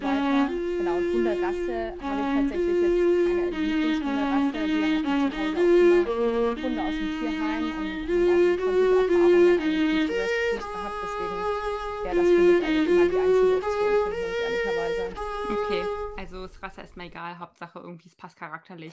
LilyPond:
\new Staff \with { instrumentName = "viola" } { \time 4/4 \tempo 4 = 119 cis'4 f'2. | cis'4 f'2 dis'4 | cis'4 dis'4 cis'8 dis'8 f'4 | ais4 dis'2. |
f'4 fis'4 f'4 dis'4 | ais'4 gis'2. | f'4 dis'8 f'8 fis'4 gis'4 | ais'2 gis'2 | }